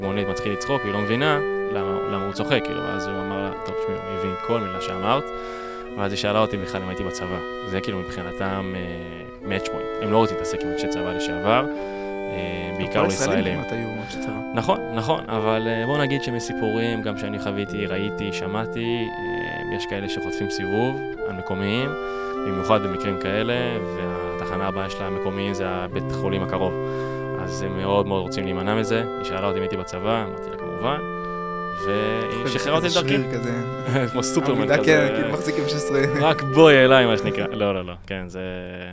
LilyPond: <<
  \new Staff \with { instrumentName = "oboe" } { \time 4/4 \tempo 4 = 51 d''4. e''8 fis''4 e''4~ | e''4 dis''2. | e''4 fis''4 g''2~ | g''4 a''4 g''8 f''4. |
a''4 g''4 f''4 e''4 | d''2 c''2 | e''2 d''2 | e''2 d''2 | }
  \new Staff \with { instrumentName = "viola" } { \time 4/4 b'4. cis''8 d''4 cis''4~ | cis''4 b'2. | a'2 b'2 | c''1~ |
c''2~ c''8 d''4 c''8~ | c''4 b'4 g'2 | c''2. b'4 | c''4 g'4 a'4 g'4 | }
  \new Staff \with { instrumentName = "horn" } { \time 4/4 fis'4 g'4 a'2 | fis'1 | e'4 d'2. | e'4 f'4. e'8 a'4 |
f'4 g'4 a'8 g'4. | a'4 g'8 f'8 e'2 | g'4 a'2 g'4~ | g'4 c'2 b4 | }
  \new Staff \with { instrumentName = "tuba" } { \time 4/4 b4 g4 d'4 a4 | ais4 b2. | cis'4 d'4 g2 | c'8 ais8 a8 ais8 c'4 f4 |
f'4 e'4 a8 b8 c'4 | f4 g4 c2 | c'8 b8 a8 g8 f4 g4 | c4 c'4 fis4 g4 | }
>>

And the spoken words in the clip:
מונית מתחיל לצחוק והיא לא מבינה למה, למה הוא צוחק, כאילו, ואז הוא אמר לה, טוב, תשמעי, הוא הבין כל מילה שאמרת, ואז היא שאלה אותי בכלל אם הייתי בצבא. זה כאילו מבחינתם uh, match point. הם לא רוצים להתעסק עם אנשי צבא לשעבר, uh, בעיקר כל לא הישראלים ישראלים. כמעט היו אנשי צבא. נכון, נכון, אבל uh, בוא נגיד שמסיפורים, גם שאני חוויתי, ראיתי, שמעתי, uh, יש כאלה שחוטפים סיבוב על מקומיים, במיוחד במקרים כאלה, והתחנה הבאה של המקומי זה הבית חולים הקרוב. אז הם מאוד מאוד רוצים להימנע מזה. היא שאלה אותי אם הייתי בצבא, אמרתי לה כמובן, והיא שחררה אותי לדרכי, שריר כזה. כמו סופרמן עמידה, כזה. כן, כאילו מחזיק עם 16. רק בואי אליי, מה שנקרא. לא, לא, לא, כן, זה...